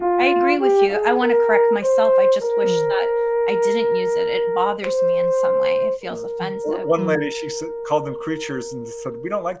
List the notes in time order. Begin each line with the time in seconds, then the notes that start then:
0.00 F4
0.60 G4
0.91 G#4
1.20 A#4
1.81 C5
2.41 A#4
4.82 C5
6.01 A#4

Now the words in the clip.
i agree with you i want to correct myself i just wish mm. that I didn't use it. It bothers me in some way. It feels offensive. One lady, she said, called them creatures and said, "We don't like